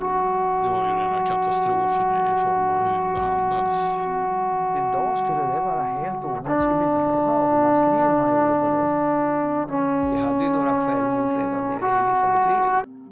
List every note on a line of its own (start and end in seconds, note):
0.00 6.43 F#4
6.47 9.68 D4
9.68 11.81 C#4
11.81 12.84 F#4